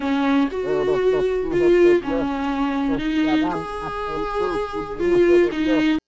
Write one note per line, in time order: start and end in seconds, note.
0.00 0.48 C#4
0.51 1.51 F#4
1.51 2.01 F4
2.02 2.98 C#4
2.98 3.48 D#4
3.50 4.99 G#4
4.99 5.49 F4
5.51 5.99 D#4